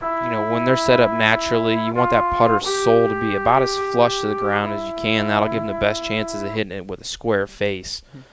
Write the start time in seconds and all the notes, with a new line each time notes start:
0.01 E4
1.95 F4
2.65 G4
4.62 E4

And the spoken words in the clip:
you know, when they're set up naturally, you want that putter sole to be about as flush to the ground as you can. That'll give them the best chances of hitting it with a square face.